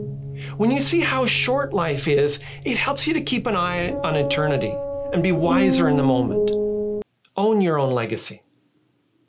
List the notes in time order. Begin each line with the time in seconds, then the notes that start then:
0.00 C#3
3.89 C#4
5.48 C4
6.29 G#3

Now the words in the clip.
When you see how short life is, it helps you to keep an eye on eternity and be wiser in the moment. Own your own legacy.